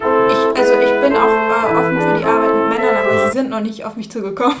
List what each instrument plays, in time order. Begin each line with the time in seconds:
0.00 tuba A3, trombone C4, horn E4, trumpet A4
0.55 tuba G#3, trombone B3, trumpet B4
1.10 tuba A3, trombone A3, trumpet C5
1.37 horn A4
1.65 tuba E3, trombone E4, trumpet B4
1.95 trombone D4, horn G#4
2.20 tuba A3, trombone C4, horn E4, trumpet A4
2.76 trombone A4, horn C5, trumpet E5
3.03 trombone G4